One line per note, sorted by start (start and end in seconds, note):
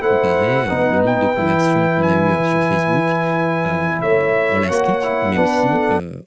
0.00 0.67 A3
0.00 0.67 E4
0.00 0.68 C5
0.00 1.02 F#5
0.68 1.37 B3
0.68 1.35 D#4
0.68 4.01 B4
1.05 2.02 G5
1.35 4.01 E3
1.35 4.68 E4
2.02 4.01 G#5
4.01 4.68 A3
4.01 5.34 C#5
4.01 4.67 E5
4.67 5.35 A#3
4.67 5.02 F#4
4.67 6.00 F#5
5.02 5.35 E4
5.35 6.00 B3
5.35 6.00 D4
5.35 5.69 B4
5.70 6.00 A4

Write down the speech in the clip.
comparer le nombre de conversions qu'on a eu sur Facebook euh, en last click, mais aussi euh,